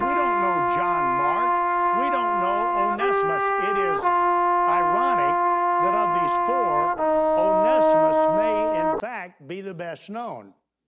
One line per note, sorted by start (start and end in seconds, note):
0.00 2.99 F4
2.99 3.99 G4
4.01 6.97 F4
6.97 8.97 D#4